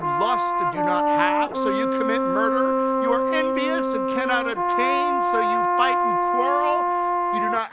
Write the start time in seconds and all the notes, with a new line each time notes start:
0.00 F4
0.74 D4
1.51 C4
4.55 F4